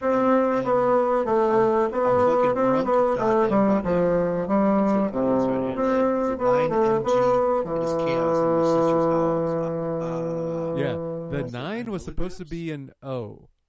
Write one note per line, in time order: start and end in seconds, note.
0.01 0.64 C4
0.64 1.25 B3
1.25 1.89 A3
1.91 2.54 B3
2.54 2.84 C4
2.84 3.16 B3
3.18 3.49 A3
3.49 3.81 G3
3.84 4.47 F3
4.47 5.11 G3
5.11 5.74 C3
5.74 6.37 C4
6.37 6.68 B3
6.68 7.00 A3
7.03 7.64 B3
7.64 11.47 E3